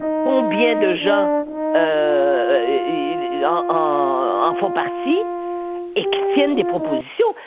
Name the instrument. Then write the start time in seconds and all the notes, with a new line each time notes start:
horn
0.00 D#4
0.98 D4
1.46 D#4
1.96 F4
6.01 G4
6.53 F4
6.77 D#4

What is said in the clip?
combien de gens euh, euh, en, en- en font partie et qui tiennent des propositions.